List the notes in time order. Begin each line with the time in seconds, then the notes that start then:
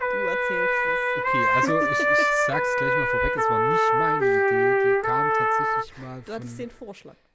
0.00 B4
1.24 C5
1.67 D5
2.52 B4
3.36 A4
4.20 G4
5.02 A4